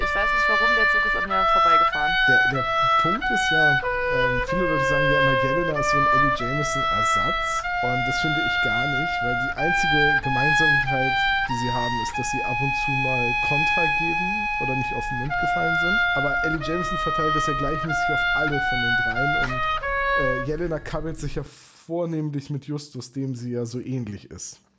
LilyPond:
\new Staff \with { instrumentName = "oboe" } { \time 4/4 \tempo 4 = 94 d''2 e''4 fis''4 | e''4 fis''4 b'4 c''4~ | c''4 d''4 e''2 | f''2. g''4 |
gis''4 g''4 ais''4 gis''4~ | gis''1 | f''2 dis''2 | f''4 fis''4 f''8 dis''8 cis''4 | }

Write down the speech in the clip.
Ich weiß nicht warum, der Zug ist an mir vorbeigefahren. Der, der Punkt ist ja, ähm, viele Leute sagen ja immer, Jelena ist so ein Eddie Jameson-Ersatz. Und das finde ich gar nicht, weil die einzige Gemeinsamkeit, die sie haben, ist, dass sie ab und zu mal Kontra geben oder nicht auf den Mund gefallen sind. Aber Ellie Jameson verteilt das ja gleichmäßig auf alle von den dreien und äh, Jelena kabbelt sich ja vornehmlich mit Justus, dem sie ja so ähnlich ist